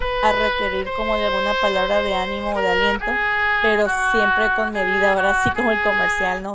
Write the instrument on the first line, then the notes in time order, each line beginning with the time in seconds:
oboe
0.00 B4
0.85 C5
2.55 A#4
3.00 G#4
3.85 F#4
4.74 G#4
5.16 F#4
5.54 G#4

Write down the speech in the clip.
a requerir como de alguna palabra de ánimo o de aliento, pero siempre con medida, ahora sí como el comercial, ¿no?